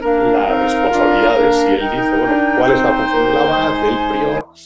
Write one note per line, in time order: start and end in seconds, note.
0.00 0.46 A#3
0.00 0.46 D4
0.00 2.65 A#4
0.00 1.78 F5
0.46 0.90 C4
0.46 0.90 D#4
0.90 1.34 D4
0.90 1.34 F4
1.34 1.77 A#3
1.34 1.77 D4
1.77 4.41 D#4
1.77 2.22 D#4
1.77 3.55 G5
2.25 2.64 D4
2.64 3.08 C4
2.64 4.41 C5
3.11 3.55 A#3
3.56 4.41 G#3
3.56 4.41 G#5